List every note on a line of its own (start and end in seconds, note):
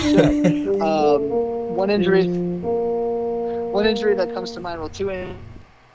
0.00 0.64 D4
0.64 0.97 G3
0.98 1.29 A3
1.29 1.95 A#3
1.95 2.61 F3
2.63 4.61 A#3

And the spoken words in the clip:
show. um, one injury, one injury that comes to mind. Well, two in-